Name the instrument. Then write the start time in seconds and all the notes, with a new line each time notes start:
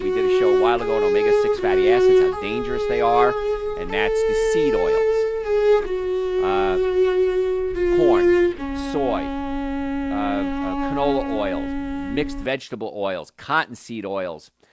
viola
0.00 F#4
0.79 G#4
1.57 F#4
2.32 G#4
3.89 A4
5.44 G#4
5.85 F#4
7.74 F4
8.57 C#4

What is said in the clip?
We did a show a while ago on omega 6 fatty acids, how dangerous they are, and that's the seed oils. Uh, corn, soy, uh, uh, canola oils, mixed vegetable oils, cottonseed oils,